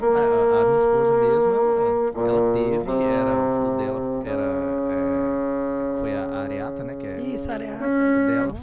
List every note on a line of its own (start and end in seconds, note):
0.00 2.12 A#3
2.13 2.84 A#2
2.85 4.24 C3
4.24 7.77 C#3
7.78 8.49 C#4